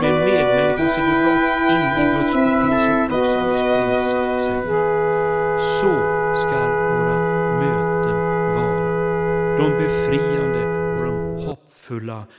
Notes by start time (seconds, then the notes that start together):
0.00 B3 F#4 B4 D5
0.77 E4 G5
1.96 D4
2.31 C4 E5
2.71 A4
3.08 B3 F#4 B4 D#5
4.61 E3 G#4 E5